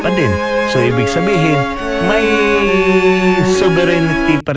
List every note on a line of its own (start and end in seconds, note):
0.00 0.88 G#3
0.00 1.76 G#4
0.00 0.89 C5
0.00 0.89 G#5
0.89 1.78 C#4
0.89 4.19 C#5
0.89 1.76 F5
1.76 2.22 A3
1.76 2.67 C#4
1.76 2.64 F#5
2.22 2.66 G#3
2.66 3.54 F#3
2.66 3.99 F#4
2.66 3.54 A5
3.54 4.40 C#4
3.54 4.40 G#5
3.99 4.40 E4
4.19 4.40 B4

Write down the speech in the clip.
pa din. So ibig sabihin, may sovereignty pa